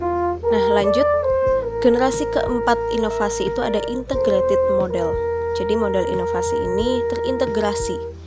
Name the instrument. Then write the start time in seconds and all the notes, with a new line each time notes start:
horn
0.00 F4
0.42 A#4
0.83 D5
1.23 C5
1.62 A#4
4.08 C5
4.89 A#4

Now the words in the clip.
Nah lanjut. Generasi keempat inovasi itu ada integrated model. Jadi model inovasi ini terintegrasi